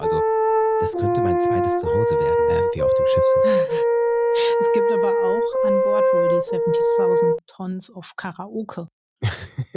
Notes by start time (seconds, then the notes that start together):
0.01 A4
0.93 F4
1.82 A#4
2.77 C5
3.68 A#4
5.51 C5
6.47 A#4